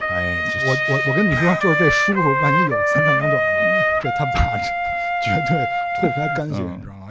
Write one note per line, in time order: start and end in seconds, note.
0.00 1.60 D#5
1.60 2.13 D5
2.15 2.68 C5
2.70 3.20 D5
3.20 4.01 D#5
4.04 6.42 F5